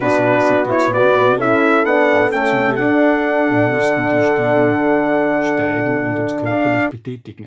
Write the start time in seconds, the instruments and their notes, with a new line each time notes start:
0.00 bassoon B3, horn D4 F#4, trumpet B4
0.68 horn E4, trumpet C#5
0.93 horn F#4 B4, trumpet D5
1.36 bassoon C#4, horn E4 A4, trumpet E5
1.84 bassoon B3, horn D4, trumpet F#5
2.30 bassoon A3, horn C#4, trumpet G5
2.75 horn D4, bassoon D4, trumpet F#5
3.70 bassoon D3
6.44 bassoon D4, trumpet F5